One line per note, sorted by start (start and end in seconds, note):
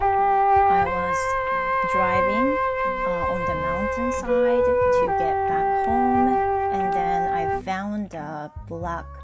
0.00 0.85 G4
0.85 4.23 C5
4.26 5.07 B4
5.07 7.60 G4